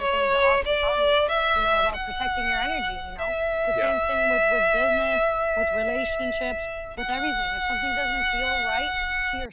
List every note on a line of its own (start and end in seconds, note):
0.00 0.63 C#5
0.65 1.28 D5
1.28 1.91 E5
1.93 3.18 F#5
3.18 6.96 E5
6.96 9.46 F#5